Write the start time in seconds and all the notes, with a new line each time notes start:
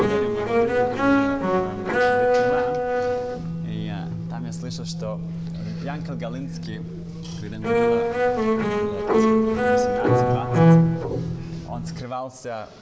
0.00 G#3
0.46 A#3
0.68 B3
0.96 C#4
1.41 F#3
1.91 B3
3.34 E3
7.65 A#3
8.13 B3
8.37 A3
8.61 G#3
9.13 A3
9.57 B3
10.07 B2
10.54 E3